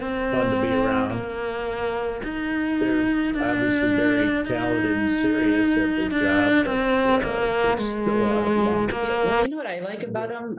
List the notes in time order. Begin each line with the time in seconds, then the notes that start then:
0.00 C4
1.10 A#3
2.23 D#4
3.34 D4
4.44 D#4
6.11 D4
6.65 C4
7.23 A#3
7.77 G#3
8.91 A#3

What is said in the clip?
fun to be around. They're obviously very talented and serious at their job, but uh, there's still a lot of Yeah. fun. Yeah, well, you know what I like about them?